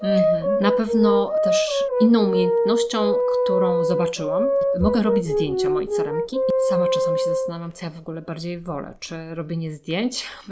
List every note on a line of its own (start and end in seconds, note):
0.00 0.40 D#5
0.40 0.61 C#5
0.61 0.82 B4
0.86 1.27 A#4
1.27 1.68 D#5
1.68 1.88 C#5
1.88 2.08 B4
2.08 2.90 A#4
2.90 4.16 B4
4.16 4.79 C#5
4.80 5.01 B4
5.04 5.25 A#4
5.25 5.45 G#4
5.45 5.86 F#4
5.86 6.07 G#4
6.07 6.28 A#4
6.32 7.58 C5